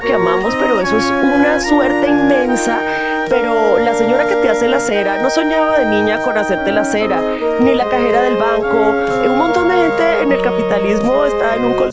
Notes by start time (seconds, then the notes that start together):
0.00 A#3 F#4 C#5 A#5
0.42 C4 D#4 D#5
0.80 C#4 F4 C#5 G#5
1.22 B4
1.63 D4 A#4 A#5
2.05 G#5
2.45 D#4 G5
2.91 D#4
3.29 A#3 D4 F5
4.91 D#4 G5
6.55 C#4
6.98 C4 G#4 D#5
7.39 A#3 A#4
7.80 G#3 G#4 C5
8.61 C#4 C#5 F5
9.08 C4
9.45 A#3 A#4
9.87 G#3
10.26 F#3 D#5
11.10 G#3 G#4 C5
11.52 F#4